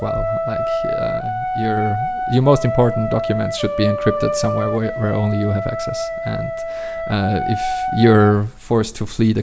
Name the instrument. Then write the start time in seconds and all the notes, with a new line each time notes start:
flute
0.00 E5
1.18 F#5
2.42 E5
3.58 D5
4.79 E5
7.16 F#5